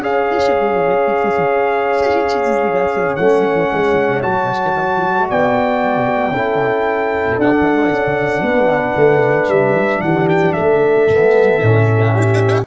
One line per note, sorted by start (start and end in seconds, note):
0.00 3.16 C#4
0.00 3.18 G#4
0.00 5.29 C#5
0.00 3.15 F5
3.15 3.71 A3
3.15 4.21 C#4
3.15 4.21 F#5
3.71 4.24 G#3
4.21 5.30 F#3
4.21 6.32 F#4
4.21 5.27 A5
5.29 6.32 B3
5.29 6.33 D5
5.29 7.40 G5
6.32 7.37 C#4
6.32 7.40 E4
6.32 8.44 A4
7.38 7.91 D4
7.38 11.10 D4
7.38 9.49 F#5
7.91 8.42 C#4
8.42 8.94 B3
8.42 10.03 B4
8.96 9.48 A3
9.48 10.01 G3
9.48 10.01 E5
10.01 10.55 E3
10.01 10.54 G4
10.01 10.27 F#5
10.28 10.52 G5
10.52 12.11 A4
10.52 12.63 E5
10.58 11.62 A3
11.10 11.62 B3
11.62 12.64 A2
11.62 12.64 C#4
12.13 12.64 G4